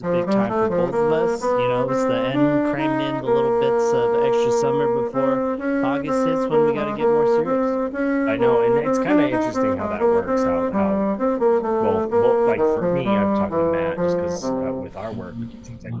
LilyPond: \new Staff \with { instrumentName = "bassoon" } { \time 4/4 \tempo 4 = 129 f8 g8 a8 f8 ais4 b4 | c'4 d'4 dis'4 ais4~ | ais2. c'4 | cis'4 c'4 ais8 gis8 ais4 |
c'4 cis'4 ais4 c'8 d'8 | dis'8 c'8 gis8 ais8 c'4 g4 | c'8 ais8 a4 ais4 dis8 f8 | g4 e4 f4 c4 | }